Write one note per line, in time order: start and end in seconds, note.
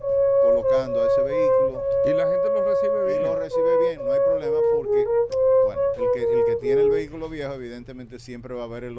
0.00 0.61 C#5
0.61 0.84 C5
0.84 1.28 C#5
1.28 1.73 C5
1.73 3.50 C#5
3.50 3.95 B4
3.96 4.41 C#5
4.41 4.83 A#4
4.83 5.05 G#4
5.05 5.27 A#4
5.29 5.73 C5
5.73 5.95 C#5
5.97 6.18 B4
6.18 6.62 A#4
6.62 7.06 G#4